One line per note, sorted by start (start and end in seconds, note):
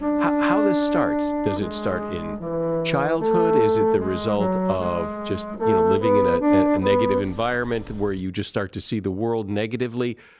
0.00 1.60 D4
1.60 2.39 G#3
2.39 3.19 E3
3.19 3.98 A3
3.98 4.37 G#3
4.37 4.77 F#3
4.78 5.58 G#3
5.59 5.99 A3
6.00 6.39 B3
6.39 6.79 D4
6.81 7.21 B3